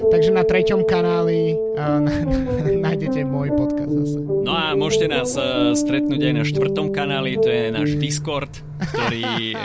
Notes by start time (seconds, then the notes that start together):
0.00 A3
1.84 D4
2.24 C4
2.45 B3
2.64 G3
3.05 C4
3.48 D4
3.86 D3
4.28 G3
4.49 F#3
4.69 G3
4.88 A3
5.11 B3
5.33 C#4
5.53 D4
6.14 D3
6.53 G3
7.35 A3
7.74 D3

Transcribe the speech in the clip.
Takže na treťom kanáli nájdete môj podcast zase. No a môžete nás uh, stretnúť aj na štvrtom kanáli, to je náš Discord, ktorý,